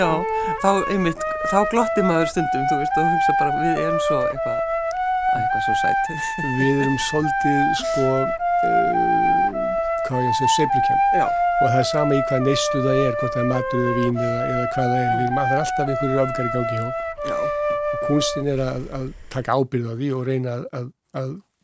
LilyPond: \new Staff \with { instrumentName = "flute" } { \time 4/4 \tempo 4 = 104 a'4 cis''4 dis''4 e''4 | fis''4 g''4 fis''8 d''4 e''8~ | e''8 fis''4 g''4 a''4.~ | a''8 g''4 e''4 f''4 g''8~ |
g''8 e''4 a''4 g''4 f''8~ | f''8 e''4 d''2 c''8~ | c''8 e''4 fis''4 g''8 fis''8 e''8~ | e''4.~ e''16 d''2~ d''16 | }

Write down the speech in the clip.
Já, þá einmitt, þá glotti maður stundum, þú veist, og þú hugsa bara við erum svo eitthvað eitthvað svo sætt. Við erum svolítið sko uh, hvað ég að segja, seiflukjönd og það er sama í hvað neyslu það er hvort það er matur eða vín eða, eða hvað það er mm. erum, það er alltaf einhverju öfgar í gangi hjá okkur Já. og kunstin er að, að taka ábyrð á því og reyna að, að